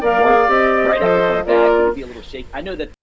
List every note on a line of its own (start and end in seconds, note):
0.00 0.48 A#3
0.00 0.24 A#4
0.00 0.95 D5
0.00 0.49 F5
0.24 0.47 G#4
0.47 0.96 C4
0.47 0.95 G4
0.47 1.45 D#5
0.95 1.46 F3
0.95 1.45 A4
0.95 1.43 C5
1.45 1.94 A#3
1.45 1.93 F4
1.45 1.94 A#4
1.45 1.93 D5